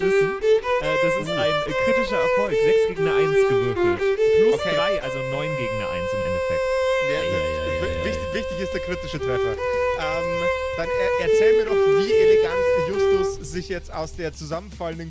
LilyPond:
\new Staff \with { instrumentName = "violin" } { \time 4/4 \tempo 4 = 144 g'4 a'8 b'8 c''4 d''4 | c''4 b'4 a'4 g'4~ | g'4 f'8 g'8 a'4 d''4 | c''1~ |
c''1~ | c''2 g'4 b'4 | c''2 b'4 a'4 | g'4 a'4 b'4 g'4 | }